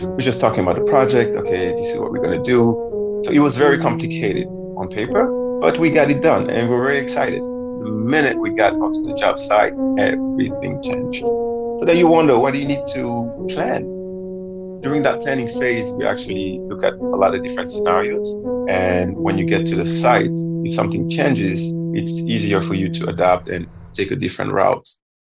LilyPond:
\new Staff \with { instrumentName = "tuba" } { \time 4/4 \tempo 4 = 83 fis4 gis4 ais4 b8 ais8 | gis8 fis8 e4 fis4 b4~ | b2.~ b8 e'8 | dis'8 cis'4 c'4 cis'8 b8 ais8~ |
ais8 b4 cis'4 fis4.~ | fis8 ais4 b4 fis4 b8~ | b8 gis4 b4 e4.~ | e1 | }